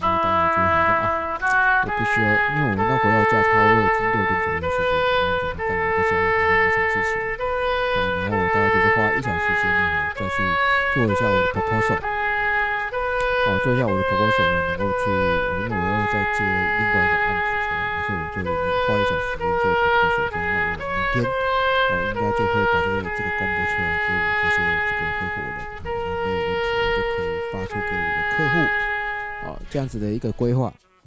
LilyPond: \new Staff \with { instrumentName = "oboe" } { \time 4/4 \tempo 4 = 65 e'4. fis'8 gis'4 a'4~ | a'4 b'4 a'2 | b'4 a'4 gis'4 cis''4 | b'8 a'8 gis'4 b'4 c''4 |
b'4 gis'2. | b'4 ais'4 gis'8 cis''8 c''4 | ais'4 gis'2. | ais'2 gis'2 | }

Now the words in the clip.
那当然，我觉得好像啊，我不需要，因为我那回到家差不多已经六点左右的时间了。那我想说，干我在家里好像没什么事情。然后，然后我大概就是花一小时间呢，哈，再去 做一下我的 proposal。哦，做一下我的 proposal 呢，能够去我，因为我又在接了另外一个案子这样的，所以我做一点点，花了一小时时间做了 proposal 这样。那我明天。哦，应该就会把这个这个公布出来给我这些这个合伙人，哦，那没有问题，我就可以发出给我的客户，啊，这样子的一个规划，